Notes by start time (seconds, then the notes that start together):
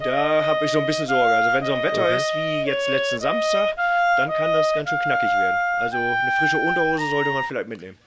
0.00 D#5
1.07 F5
1.60 D#5
2.66 C#5
3.20 D#5
3.76 F5
4.27 D#5
4.85 F5
5.91 G5
6.97 A#5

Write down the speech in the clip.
Da habe ich so ein bisschen Sorge. Also wenn so ein Wetter ist wie jetzt letzten Samstag, dann kann das ganz schön knackig werden. Also eine frische Unterhose sollte man vielleicht mitnehmen.